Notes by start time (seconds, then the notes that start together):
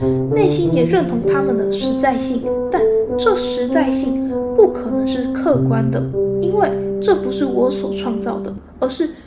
0.00 C3
0.29 D3
0.63 E3
0.89 F3
1.22 G3
1.80 C4
2.43 B3
2.76 A3
3.09 B3
3.68 C4
4.29 B3
4.89 C4
5.53 C3
6.11 G3